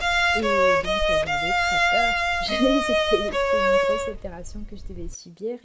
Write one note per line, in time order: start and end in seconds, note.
0.00 0.41 F5
0.42 0.83 C#5
0.84 1.25 D#5
1.25 2.48 F5
2.48 3.30 D#5
3.32 4.14 C#5